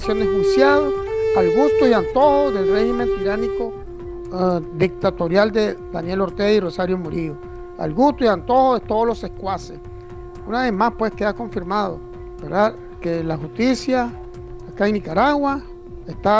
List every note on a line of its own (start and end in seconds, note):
0.02 1.06 G4
1.06 2.15 A4
2.20 3.82 G4
3.82 16.35 F4